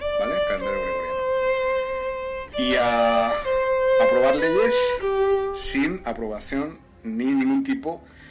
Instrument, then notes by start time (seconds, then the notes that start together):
violin
0.00 D5
0.60 C5
2.53 D5
3.44 C5
4.37 B4
5.00 G4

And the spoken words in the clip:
¿vale? Calendario gregoriano y a aprobar leyes sin aprobación ni ningún tipo